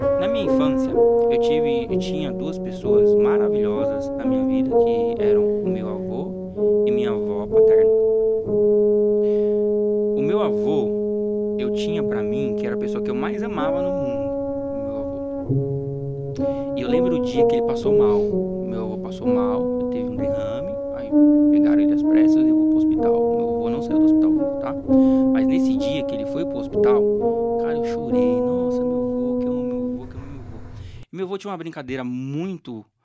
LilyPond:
\new Staff \with { instrumentName = "tuba" } { \time 4/4 \tempo 4 = 64 cis'8 c'8 ais4 fis4 gis4 | cis'8 c'8 ais8 gis8 fis4 gis4 | a4 gis2.~ | gis2~ gis8 cis'4.~ |
cis'8 cis4 cis'8 b8 ais8 gis8 fis8~ | fis8 b4 cis'4 d'4 dis'8~ | dis'8 ais4 dis'8 cis'8 c'4 cis'8~ | cis'8 gis8 ais4 b2 | }